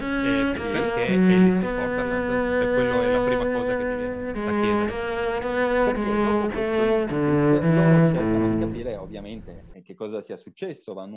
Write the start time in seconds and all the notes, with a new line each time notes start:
0.00 C#4
0.57 A#3
1.07 F#3
1.62 B3
4.34 G#3
4.89 A#3
5.42 B3
5.95 G#3
6.54 A3
7.09 D3
7.61 E3
8.17 A2